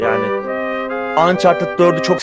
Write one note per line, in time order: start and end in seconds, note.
0.00 0.42 G3
0.00 0.89 G4
0.00 0.43 B4
0.00 0.43 D5
0.42 1.31 C4
0.42 1.32 C5
0.42 0.89 D#5
0.89 1.33 G#4
0.89 1.32 F5
1.31 1.76 B3
1.31 2.19 G4
1.31 1.78 D5
1.31 1.77 G5
1.78 2.19 C4
1.78 2.19 C5
1.78 2.19 D#5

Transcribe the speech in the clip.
Yani Uncharted 4'ü çok